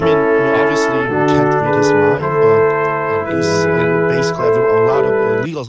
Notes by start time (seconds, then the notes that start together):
0.00 A3 C#4 E4 A4
1.08 D3 D4 F#4
1.65 G#4 B4
2.17 A3 E4 A4 C5
3.25 E3 G#4 B4
4.37 A3 A4 C5
4.91 G3 B4